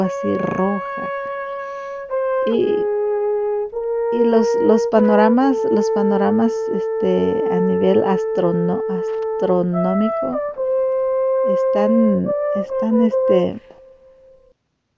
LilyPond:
\new Staff \with { instrumentName = "horn" } { \time 4/4 \tempo 4 = 142 cis''1~ | cis''4 c''4 gis'2~ | gis'8. ais'2. b'16~ | b'8. a'2.~ a'16~ |
a'1~ | a'2. e''4~ | e''8 d''8 c''2.~ | c''4 d''4 c''8 b'8 c''4 | }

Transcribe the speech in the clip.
así roja. Y, y los, los panoramas, los panoramas este, a nivel astrono, astronómico están, están, este,